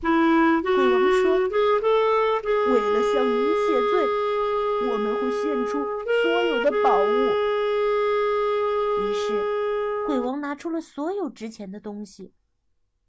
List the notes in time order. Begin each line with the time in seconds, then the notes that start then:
0.02 E4
0.62 F#4
1.50 G#4
1.81 A4
2.43 G#4
6.05 A#4
6.69 G#4